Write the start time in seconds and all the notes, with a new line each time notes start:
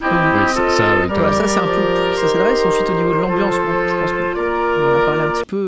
0.00 C4 E4 G4 D#5
0.53 F4 A4
1.07 G3 G4 A#4 D5
1.63 F3
2.16 D#3 C5
3.27 F3 F4 A4
4.34 A#3 A#4 D5